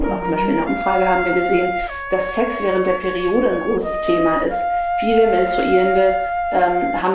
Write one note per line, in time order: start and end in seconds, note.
0.02 0.66 A#4
0.66 1.88 F5
1.88 3.79 C#5
3.81 4.45 D#5
4.49 7.02 F5